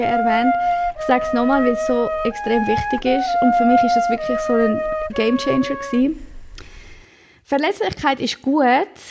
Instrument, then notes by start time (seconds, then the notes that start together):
flute
0.00 F5
0.95 D#5
2.30 G#5
3.04 F#5
3.27 F5
4.16 D#5
5.12 C#5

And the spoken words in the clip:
erwähnt, ich sage es nochmal, weil es so extrem wichtig ist und für mich ist es wirklich so ein Gamechanger gewesen. Verletzlichkeit ist gut,